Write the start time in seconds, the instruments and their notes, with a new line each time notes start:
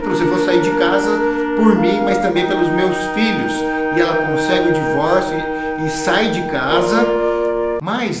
0.00 bassoon A#3, clarinet D4, flute A#4, oboe A#4
1.74 flute F5
2.33 clarinet D#4, bassoon D#4, flute G5
3.48 bassoon D#3
6.66 bassoon A#3, clarinet F4, flute D5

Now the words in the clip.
Falou: você vou sair de casa por mim, mas também pelos meus filhos. E ela consegue o divórcio e, e sai de casa, mas